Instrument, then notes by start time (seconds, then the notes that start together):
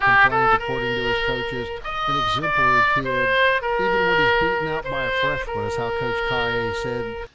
oboe
0.00 G4
0.30 A4
0.59 A#4
1.83 D#5
2.41 D5
3.04 C5
3.61 A#4
4.84 C5
5.46 A#4